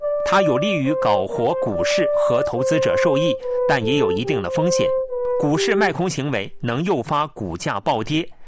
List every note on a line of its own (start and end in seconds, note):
0.00 0.84 D5
0.84 1.27 C5
1.29 1.49 A#4
1.49 1.70 C5
1.71 2.54 D5
2.54 3.39 C5
3.40 3.80 B4
3.80 4.23 A4
4.23 4.44 G4
4.45 5.09 C5
5.09 5.51 B4
5.53 5.95 G4